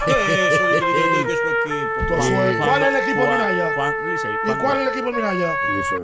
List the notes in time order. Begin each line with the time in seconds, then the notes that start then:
0.00 D5
0.81 C5
1.24 A#4
1.69 A4
5.12 C#5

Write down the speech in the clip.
¿Qué es eso? De que- que- su equipo. ¿Cuál es el equipo de Minaya? Juan Licey, ¿Y cuál es el equipo de Minaya? Licey.